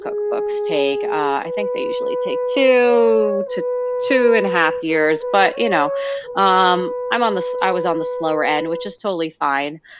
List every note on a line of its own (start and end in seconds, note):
0.00 1.38 G#4
1.41 2.79 B4
2.80 3.46 C#5
3.46 4.84 B4
4.87 5.19 A#4
5.19 5.52 B4
5.52 6.21 C#5
6.23 8.98 B4